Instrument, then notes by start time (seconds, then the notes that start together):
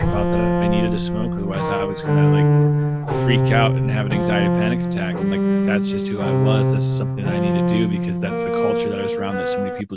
double bass
0.00 F3
1.55 D#3
2.06 D3
3.10 C3
4.11 F3
5.18 G3
6.21 C3
7.25 F3
8.27 A#3
9.30 B3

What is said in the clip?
thought that i needed to smoke otherwise i was going to like freak out and have an anxiety panic attack and like that's just who i was. This is something that i need to do because that's the culture that i was around that so many people